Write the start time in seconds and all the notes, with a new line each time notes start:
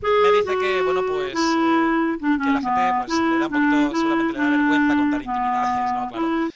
0.02 G#4
0.44 F#4
1.32 E4
2.19 D4
2.38 C#4
2.61 B3
3.07 E4
3.49 D4
3.90 E4
4.35 D4
5.24 B3
6.13 E4